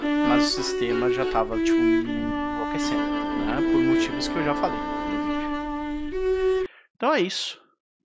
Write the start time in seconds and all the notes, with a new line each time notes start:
0.01 D4
0.49 F#4
1.53 E4
2.05 D4
3.56 E4
4.10 D4
6.12 F#4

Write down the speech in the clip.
mas o sistema já tava, tipo, me enlouquecendo, né? Por motivos que eu já falei no vídeo. Então é isso.